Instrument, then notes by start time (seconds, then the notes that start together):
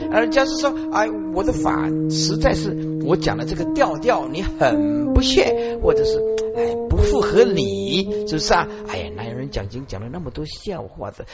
tuba
0.00 D#4
1.50 D#3
3.58 D#4
4.68 D4
5.05 C4
5.42 A#3
5.80 A3
6.54 A#3
6.95 G#3
7.32 G3
8.05 G#3